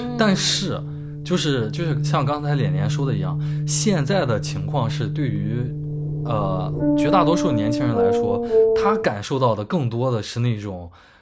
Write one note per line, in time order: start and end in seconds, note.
0.00 6.79 D3
6.79 7.92 D4
7.92 8.48 A#3
8.48 9.04 A3